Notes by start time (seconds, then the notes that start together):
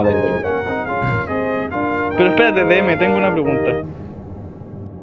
0.00 G#3 D#4 C5 G#5
0.42 A#3 C#4 A#4 F#5
0.67 C4 D#4
0.84 C#4 F4 G#4 F5
1.09 A#4
1.26 C4 G#4 C5 D#5
1.70 D4 F4 A#4 F5
2.10 D#4 G5
2.54 G#3 C5 F5
2.97 A#3 D4 A#4
3.21 G#4
3.40 D#3 A#3 G4 D#5